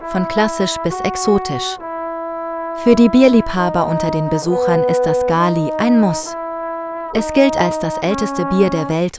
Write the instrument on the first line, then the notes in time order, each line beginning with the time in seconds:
trombone
0.00 E4
0.90 F#4
1.79 E4
3.56 D#4
4.48 B3
5.36 D#4
6.24 E4
7.16 D#4
8.04 C#4